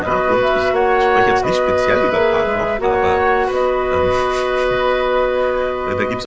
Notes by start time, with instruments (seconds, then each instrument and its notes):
0.00 bassoon B3, oboe B4, flute D#5
0.06 clarinet F#4
0.42 flute E5
0.72 bassoon A#3, oboe C#5, flute F#5
1.42 bassoon B3, oboe B4, flute D#5
2.10 bassoon A#3, clarinet G#4, flute E5
2.45 bassoon G#3
2.78 bassoon A#3, clarinet F#4, oboe C#5, flute F#5
3.47 bassoon B3, oboe B4, flute D#5